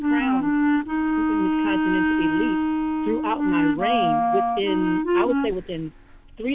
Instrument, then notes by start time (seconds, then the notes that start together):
clarinet
0.00 D4
0.19 C4
0.41 D4
0.85 D#4
3.35 D4
3.76 A#3
4.62 D#4
5.04 F4
5.25 C#4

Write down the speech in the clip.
crowned Miss Continental Elite, throughout my reign, within I would say within three